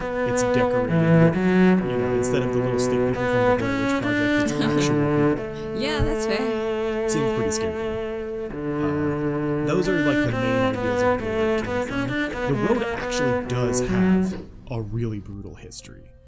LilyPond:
\new Staff \with { instrumentName = "cello" } { \time 4/4 \tempo 4 = 134 b2 e4 fis4 | b,2. b4 | cis'4 d'4 d2 | a1~ |
a2. d4~ | d2 d'4 c'4 | b4 a4 b8 cis'8 d'8 b8 | gis8 ais8 b4 b,4 fis4 | }